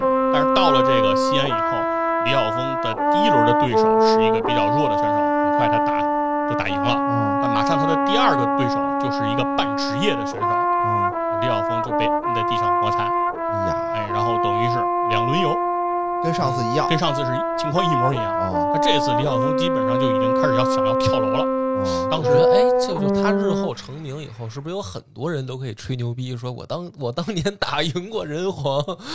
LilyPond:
\new Staff \with { instrumentName = "trombone" } { \time 4/4 \tempo 4 = 81 c'2 e'2 | d'4 a4 d'2~ | d'4 cis'2.~ | cis'2 f'4 e'4 |
d'8 f'4. e'4 f'4~ | f'2. e'4 | f'8 e'8 d'4 c'2~ | c'2 b4 g4 | }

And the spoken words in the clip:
但是到了这个西安以后，李晓峰的第一轮的对手是一个比较弱的选手，很快他打就打赢了。啊但马上他的第二个对手就是一个半职业的选手，啊，李晓峰就被摁在地上摩擦，哎呀，哎，然后等于是两轮游，跟上次一样跟上次是情况一模一样。啊那这次李晓峰基本上就已经开始要想要跳楼了。啊，当时我觉得，哎，这个就他日后成名以后，是不是有很多人都可以吹牛逼，说我当我当年打赢过人皇？